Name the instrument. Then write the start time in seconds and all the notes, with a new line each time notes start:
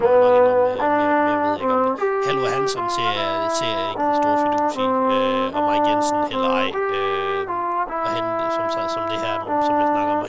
trombone
0.00 B3
0.80 D4
1.59 C4
1.97 G4
2.76 F4
3.15 E4
3.96 D4
4.74 C4
5.52 D4
6.31 C4
6.73 G4
7.47 F4
7.88 E4
9.47 D4